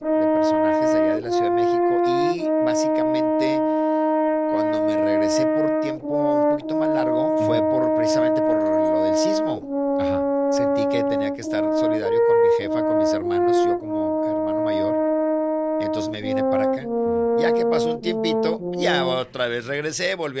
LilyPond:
\new Staff \with { instrumentName = "horn" } { \time 4/4 \tempo 4 = 100 dis'2 f'2 | dis'1~ | dis'2 d'4 dis'4~ | dis'1 |
cis'2. dis'4 | ais'4 dis'4 f'4 dis'4~ | dis'2. c'4 | ais2 a4 f4 | }